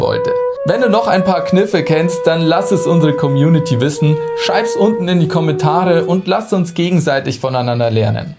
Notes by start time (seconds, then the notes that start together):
0.00 B4
0.55 C#5
1.71 B4
3.93 A#4
5.09 F#4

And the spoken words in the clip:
wollte. Wenn du noch ein paar Kniffe kennst, dann lass es unsere Community wissen, schreib's unten in die Kommentare und lass uns gegenseitig voneinander lernen.